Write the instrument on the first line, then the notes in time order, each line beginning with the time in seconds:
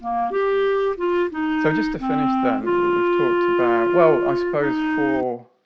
clarinet
0.00 A#3
0.31 G4
0.97 F4
1.30 D#4
1.98 C4
2.62 F4
4.58 D#4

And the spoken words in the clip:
Mm. So, just to finish then, we've talked about, well, I suppose four